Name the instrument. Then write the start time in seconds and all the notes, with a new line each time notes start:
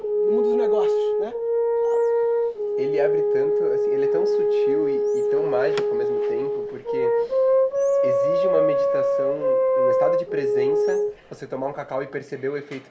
horn
0.00 G#4
1.31 A#4
2.55 G#4
6.85 A#4
7.29 C5
7.70 C#5
9.40 C5
10.27 G#4